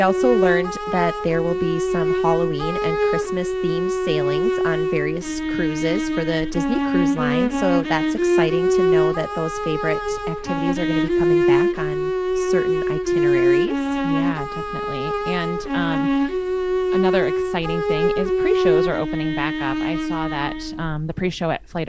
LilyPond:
\new Staff \with { instrumentName = "viola" } { \time 4/4 \tempo 4 = 92 fis'4 gis'4 fis'2 | gis'4 fis'2. | dis'2 cis'4 b8 cis'8 | dis'8 f'8 fis'4 gis'2 |
cis'8 dis'8 f'4 fis'2 | f'4 cis'4 gis'2 | cis'4 fis'2 gis'4 | fis'4 dis'2. | }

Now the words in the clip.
also learned that there will be some Halloween and Christmas themed sailings on various cruises for the Disney Cruise Line. So that's exciting to know that those favorite activities are going to be coming back on certain itineraries. Yeah, definitely. And um, another exciting thing is pre-shows are opening back up. I saw that um, the pre-show at Flight